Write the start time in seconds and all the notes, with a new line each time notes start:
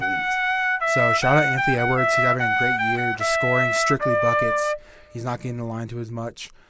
0.00 F#5
0.80 E5
1.21 F#5
1.57 G5
1.78 F#5
1.97 E5
2.39 F#5
2.78 G5
2.97 F#5
3.19 E5
3.99 D5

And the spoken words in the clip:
elite. So shout out Anthony Edwards. He's having a great year, just scoring strictly buckets. He's not getting the line to as much.